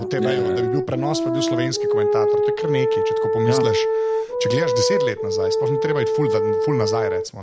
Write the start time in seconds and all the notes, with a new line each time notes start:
0.00 F#4
0.90 E4
1.73 G#4
2.56 A4
4.29 B4
5.16 A4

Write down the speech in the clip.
TV, Ja, ja, ja. da bi bil prenos, pa bi bil slovenski komentator. To je kar nekaj, če tako pomisliš. Ja. Če gledaš deset let nazaj, sploh ni treba iti ful, ful nazaj, recimo.